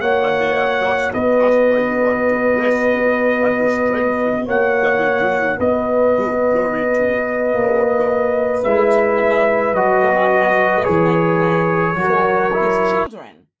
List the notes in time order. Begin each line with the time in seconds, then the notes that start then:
0.00 A#3 F#4 C#5 F#5
1.12 B3 B4 D#5
4.45 A#3 C#5 F#5
5.58 B3 B4 D#5
7.53 A#3
8.63 G#3 E4 E5
9.73 F#3 F#4 D#5
10.83 E3 G#4 C#5
11.94 F#3 F#4 A#4
12.53 E4